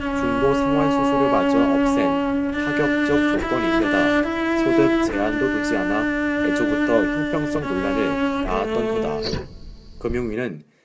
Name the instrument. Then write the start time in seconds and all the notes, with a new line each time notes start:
cello
0.00 C#4
2.53 D4
3.42 E4
3.82 D4
4.23 E4
5.11 D4
7.62 C#4
8.49 A3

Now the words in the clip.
중도 상환 수수료마저 없앤 파격적 조건인데다 소득 제한도 두지 않아 애초부터 형평성 논란을 낳았던 터다. 금융위는